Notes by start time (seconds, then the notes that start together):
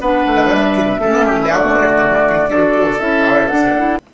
0.00 B3 D4 B4 F#5
0.26 A3
0.51 G3 E5
0.98 A3 C#4 A4
1.25 G4
1.41 E4
1.49 D3 A3 F#4 D5
2.48 D4 F#4 A4
2.99 C#4 E4 E5
3.48 D4 F#5
3.77 E4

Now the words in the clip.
la verdad que no le aburre hasta el más cristiano el curso. A ver, o sea,